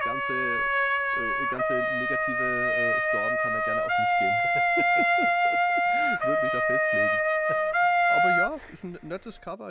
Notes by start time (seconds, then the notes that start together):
0.00 C#5
1.58 D#5
3.88 F5
6.20 D#5
7.72 F5